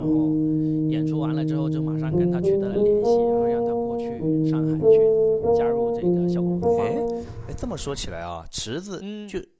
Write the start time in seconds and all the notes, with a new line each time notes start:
0.00 D#3
2.12 F3
2.42 G3
2.74 G#3
3.02 A#3
4.19 D#3
4.81 A3
5.43 A#3
6.01 F3
6.62 A#3